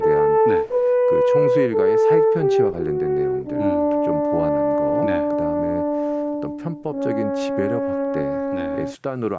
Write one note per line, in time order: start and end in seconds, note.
0.00 0.69 A4
0.70 1.71 B4
1.71 2.39 A4
2.39 2.73 G4
2.76 3.45 F#4
3.45 6.89 D4
6.89 8.95 C#4